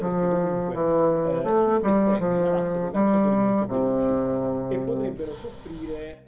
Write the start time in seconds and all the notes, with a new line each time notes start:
0.00 F3
0.73 E3
1.43 A3
1.82 G3
2.19 F3
2.93 G3
3.68 C3